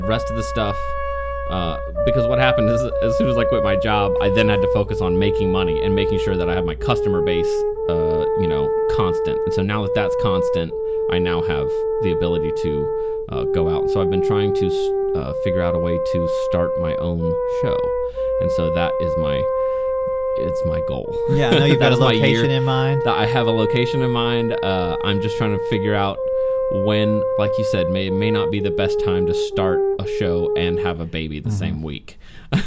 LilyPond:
\new Staff \with { instrumentName = "horn" } { \time 4/4 \tempo 4 = 62 cis''2 d''4 cis''4 | b'4 a'2 gis'4 | a'2 b'4 a'4~ | a'4.~ a'16 g'2 c''16~ |
c''4.~ c''16 b'4 c''4~ c''16~ | c''4.~ c''16 ais'2~ ais'16~ | ais'2. c''4~ | c''4 ais'8 gis'4 g'8 gis'4 | }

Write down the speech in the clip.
rest of the stuff, uh, because what happened is as soon as I quit my job, I then had to focus on making money and making sure that I have my customer base, uh, you know, constant. And so now that that's constant, I now have the ability to uh, go out. So I've been trying to uh, figure out a way to start my own show, and so that is my it's my goal. Yeah, I know you've got a That is my location in mind. I have a location in mind. Uh, I'm just trying to figure out when, like you said, may may not be the best time to start a show and have a baby the same week.